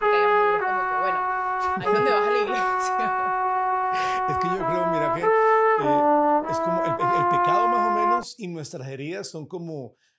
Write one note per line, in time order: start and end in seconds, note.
0.01 0.60 G#4
0.60 1.83 F#4
1.85 2.46 G#4
2.47 4.59 F#4
4.59 5.20 E4
5.21 5.82 A4
5.82 6.43 D4
6.43 6.99 E4
6.99 8.22 F4